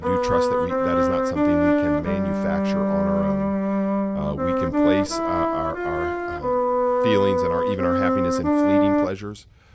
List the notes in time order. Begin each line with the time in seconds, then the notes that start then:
0.02 B3
0.68 C4
1.34 D4
2.04 G3
4.36 C4
4.71 D4
5.09 E4
5.73 F4
6.40 B3
7.76 C4
8.42 D4